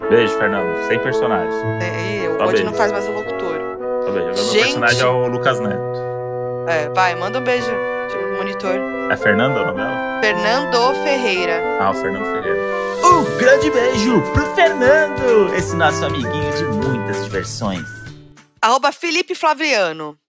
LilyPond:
<<
  \new Staff \with { instrumentName = "trumpet" } { \time 4/4 \tempo 4 = 111 a'4 b'4 cis''2~ | cis''4 e''2 dis''4~ | dis''1~ | dis''4 d''2. |
e''4 f''4 g''4 a''4 | g''4 f''4 e''4 d''4 | e''8 d''8 c''2 b'4~ | b'4 cis''4 d''4 b'4 | }
  \new Staff \with { instrumentName = "horn" } { \time 4/4 e'1~ | e'2 fis'2~ | fis'1~ | fis'2 b'2 |
c''8 b'8 c''2. | b'4 a'4 g'8 a'8 b'4~ | b'4 a'2 g'4~ | g'2 a'4. g'8 | }
  \new Staff \with { instrumentName = "trombone" } { \time 4/4 cis'4 b4 a2 | cis'4 b4 cis'4 b4~ | b1~ | b2 fis'4 g'4~ |
g'4 c'8 d'8 e'4 f'8 e'8 | d'4 c'8 d'8 e'8 fis'8 g'8 f'8 | e'2 d'2~ | d'4 e'4 d'2 | }
  \new Staff \with { instrumentName = "tuba" } { \time 4/4 a4 gis4 a4 a,4 | a4 gis4 ais4 b4~ | b4 b,2.~ | b,2 b4 g4 |
c'4 a4 c'4 f4 | g4 a8 b8 c'4 g4 | gis4 a8 g8 fis4 g4~ | g8 fis8 e4 fis8 d8 g4 | }
>>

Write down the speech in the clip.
Beijo, Fernando. Sem personagem. Ih, o Bode não faz mais o locutor. Só beijo. Agora meu Gente. personagem é o Lucas Neto. É, vai, manda um beijo, de monitor. É Fernanda o nome dela? Fernando Ferreira. Ah, o Fernando Ferreira. Um grande beijo pro Fernando, esse nosso amiguinho de muitas diversões. Arroba Felipe Flaviano.